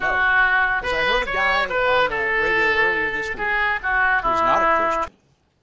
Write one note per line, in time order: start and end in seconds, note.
0.00 0.83 F#4
0.83 1.25 B4
1.26 1.68 C#5
1.69 2.10 B4
2.10 3.36 A4
3.37 3.79 G#4
3.82 4.22 F#4
4.22 5.06 E4